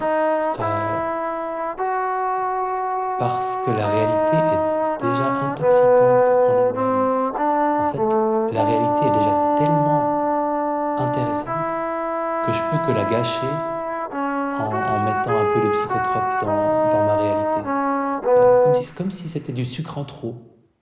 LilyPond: \new Staff \with { instrumentName = "trombone" } { \time 4/4 \tempo 4 = 102 dis'4 e'2 fis'4~ | fis'2~ fis'8 dis'4.~ | dis'8 cis'4 b2 c'8~ | c'8 d'4 a4 d'4.~ |
d'2.~ d'8 e'8~ | e'1 | cis'4 fis'4 gis'4 fis'4 | dis'2 cis'4 b4 | }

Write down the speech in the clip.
euh, parce que la réalité est déjà intoxicante en elle-même. En fait, la réalité est déjà tellement intéressante que je peux que la gâcher en, mettant un peu de psychotrope dans ma réalité. Euh, comme si, comme si c'était du sucre en trop.